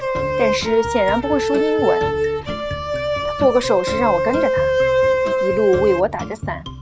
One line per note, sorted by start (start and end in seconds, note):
0.00 0.60 C5
0.64 1.22 A#4
1.22 2.42 A4
2.45 3.62 D5
3.62 6.01 C5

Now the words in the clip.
但是显然不会说英文。他做个手势让我跟着他，一路为我打着伞，